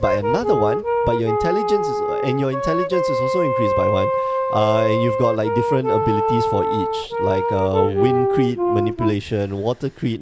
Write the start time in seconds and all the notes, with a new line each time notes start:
0.00 C5
0.20 A#4
0.40 G#4
0.81 A#4
1.22 G#4
2.49 C#5
2.89 C5
5.40 A#4
5.81 A4
7.09 A#4
7.70 A4
7.91 G4
8.52 F4
8.95 E4